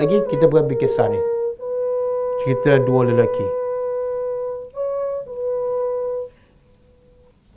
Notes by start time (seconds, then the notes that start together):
0.00 C#5
0.26 B4
0.52 A#4
1.59 B4
4.73 C#5
5.26 B4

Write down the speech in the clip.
lagi kita berambil kisah ni. Cerita dua lelaki.